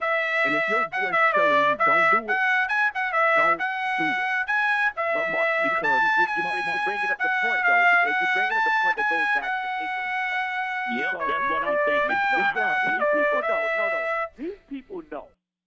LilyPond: \new Staff \with { instrumentName = "trumpet" } { \time 4/4 \tempo 4 = 134 e''2 fis''8 e''8 d''4 | e''4 fis''4 gis''8 fis''8 e''4 | fis''2 gis''4 e''4~ | e''4 a''4 gis''2 |
fis''4 f''4 fis''4 a''4 | gis''4 fis''2.~ | fis''4 cis''4 d''4 g''4 | fis''4 d''4 e''2 | }